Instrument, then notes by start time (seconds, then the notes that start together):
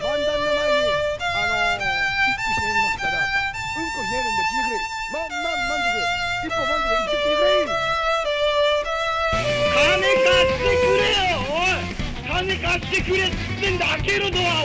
violin
0.00 D5
1.19 F5
1.79 G5
2.37 A5
2.98 G5
3.53 A5
5.29 F5
6.49 E5
7.07 D5
7.66 E5
8.24 D5
8.84 E5
9.43 D5
10.02 C5
10.57 B4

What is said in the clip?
漫談の前にあのー、一句ひねります。じゃなかった。うんこひねるんで聞いてくれ。まんまん満足。一歩満足一曲聞いてくれ。金貸してくれよおい。金貸してくれっつってんだ開けろドアを。